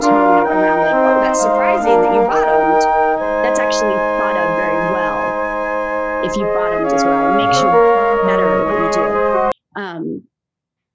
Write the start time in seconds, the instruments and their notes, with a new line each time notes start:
0.00 bassoon D4, trombone F4, saxophone A#4, flute F5
0.44 trombone D#4, bassoon D#4, flute G5
0.90 bassoon C4, saxophone C5
1.37 bassoon G#3, flute F5
1.80 bassoon A#3, trombone D4, saxophone A#4
2.28 bassoon D#3, trombone D#4, flute G5
3.16 bassoon G#3, saxophone C5, flute G#5
6.39 trombone G#4, flute D#5
6.80 bassoon C#4, saxophone C#5, flute F5
7.53 bassoon C4
7.71 bassoon A#3, trombone A#4
7.95 bassoon G#3
8.15 flute D#5
8.22 bassoon F#3
8.64 bassoon G#3, trombone G#4
9.12 saxophone C5
9.32 trombone F#4